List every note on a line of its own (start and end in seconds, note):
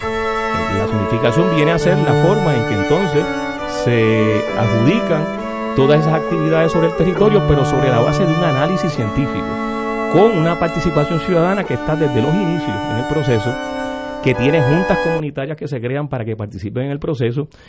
0.00 1.80 A3
0.00 0.88 A4
0.00 0.88 C#5
0.00 0.87 E5
0.88 1.77 E4
0.88 3.56 A4
0.88 1.79 C#5
1.77 2.67 D3
1.77 4.46 D4
1.77 3.58 F#5
2.67 3.12 D4
3.14 3.58 C#4
3.58 4.03 B3
3.58 5.34 B4
3.58 5.37 D5
4.03 4.47 A3
4.47 5.36 G3
4.47 5.79 E4
5.34 7.15 A3
5.34 14.30 A4
5.34 7.16 C#5
5.79 6.24 F#4
6.29 6.73 G4
6.73 6.93 A4
6.93 7.15 G4
7.16 8.94 D3
7.16 8.93 F#4
7.16 8.95 D5
8.93 11.63 A3
8.93 11.62 C#4
8.93 11.65 E5
11.65 13.43 D4
11.65 15.20 D4
11.65 14.33 F#5
13.43 14.31 C4
14.31 15.20 B3
14.31 15.20 B4
14.31 15.20 G#5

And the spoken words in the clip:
Eh, la zonificación viene a ser la forma en que entonces se adjudican todas esas actividades sobre el territorio, pero sobre la base de un análisis científico, con una participación ciudadana que está desde los inicios en el proceso, que tiene juntas comunitarias que se crean para que participen en el proceso